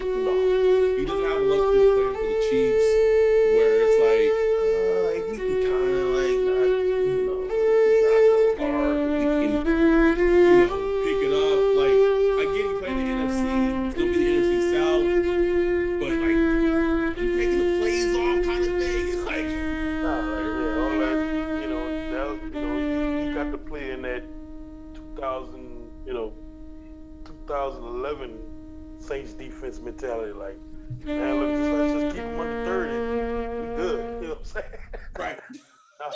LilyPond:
\new Staff \with { instrumentName = "viola" } { \time 4/4 \tempo 4 = 56 fis'4 g'4 a'2~ | a'4 fis'2 a'4 | d'4 e'8 f'8 g'2 | c'4 f'2 e'4 |
f'2 dis'2~ | dis'4 d'4 dis'2~ | dis'1~ | dis'4 d'4 ais2 | }